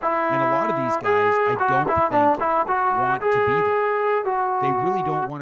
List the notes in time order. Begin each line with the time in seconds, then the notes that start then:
0.01 E4
1.04 G#4
1.59 F#4
1.88 E4
2.11 D4
2.40 E4
2.67 F#4
3.21 G#4
4.24 F#4